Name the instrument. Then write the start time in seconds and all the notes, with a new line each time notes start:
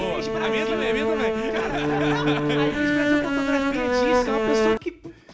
cello
0.00 A3
1.70 D3
2.73 D4
3.24 C#4
3.75 B3
4.25 A3